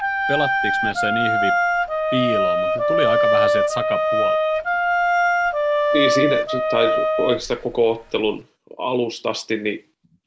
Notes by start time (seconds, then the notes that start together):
0.00 G5
0.94 F5
1.87 D#5
2.78 D5
3.68 D#5
4.64 F5
5.52 D5
6.46 D#5